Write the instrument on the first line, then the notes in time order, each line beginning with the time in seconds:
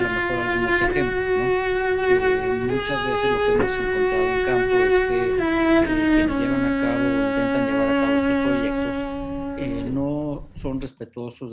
cello
0.00 F4
0.90 F#4
2.69 G#4
3.61 F#4
5.39 E4
5.85 D#4
6.28 C#4